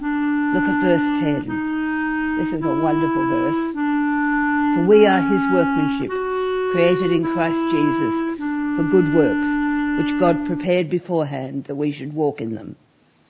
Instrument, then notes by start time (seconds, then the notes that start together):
clarinet
0.00 D4
1.46 D#4
2.59 E4
3.73 D4
4.88 C#4
6.07 F#4
7.21 E4
8.37 D4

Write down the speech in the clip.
Look at verse 10. This is a wonderful verse. For we are his workmanship, created in Christ Jesus for good works, which God prepared beforehand that we should walk in them.